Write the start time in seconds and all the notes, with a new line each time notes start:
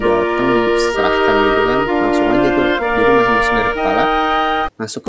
0.00 A#3 F4 A#4 D5
0.93 D#4 G4 D#5
1.85 D4 F4 F5
2.37 C5
2.79 A#3 A#4 D5
3.74 D#4 D#5 G5